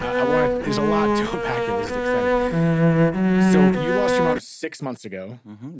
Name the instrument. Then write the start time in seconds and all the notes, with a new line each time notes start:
cello
0.00 B3
0.65 G#3
1.25 A#3
1.89 B3
2.51 E3
3.12 F#3
3.73 B3